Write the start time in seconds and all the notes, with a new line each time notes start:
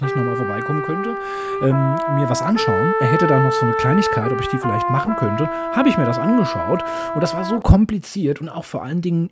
0.02 G4
1.70 E4
2.54 A4
4.23 G4
4.62 F4
5.07 E4